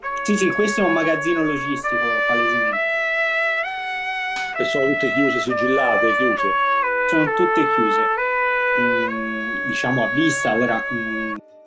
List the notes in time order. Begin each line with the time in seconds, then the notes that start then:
0.02 C#5
1.83 D5
2.72 E5
3.63 F#5
4.55 E5
5.49 D5
6.37 C#5
6.82 B4
7.26 A4
8.17 B4
9.08 C#5